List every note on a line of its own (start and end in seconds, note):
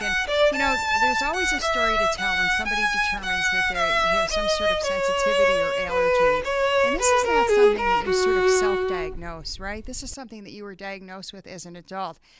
0.00 0.27 F#5
0.27 0.52 D5
0.52 1.33 A5
1.33 1.60 F#5
1.61 2.15 E5
2.17 2.64 F#5
2.64 3.18 G#5
3.23 3.74 F#5
3.74 4.28 E5
4.30 4.83 D#5
4.83 5.88 C#5
5.88 6.42 B4
6.44 6.98 C#5
6.99 7.24 B4
7.24 7.48 A#4
7.48 7.75 G#4
7.77 8.04 A#4
8.06 9.13 F#4